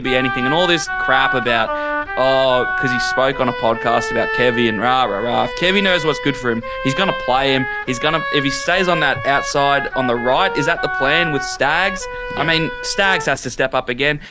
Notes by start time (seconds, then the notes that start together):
0.04 G4
0.85 F#4
1.46 E4
1.66 D4
2.05 G4
2.48 F#4
3.31 B4
3.72 A4
4.98 B4
6.61 C5
7.45 G#4
7.86 C#5
8.69 C5
9.12 C#5
9.54 G#4
9.91 F#4
10.14 G#4
10.35 A#4
10.75 F#4
11.61 C#5
12.00 B4
13.05 A4